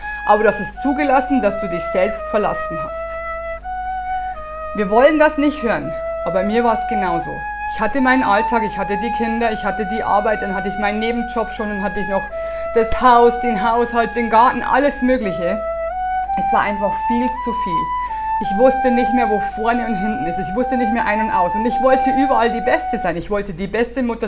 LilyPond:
\new Staff \with { instrumentName = "flute" } { \time 4/4 \tempo 4 = 83 gis''4 fis''4 e''4 dis''4 | e''4 fis''4 dis''2 | e''4 fis''4 gis''4 a''4 | gis''4 fis''2. |
gis''4 e''4 fis''4 gis''4~ | gis''4 e''4 fis''8 g''8 a''4 | b''4 a''8 g''4. fis''4~ | fis''8 g''8 a''4 g''4 fis''4 | }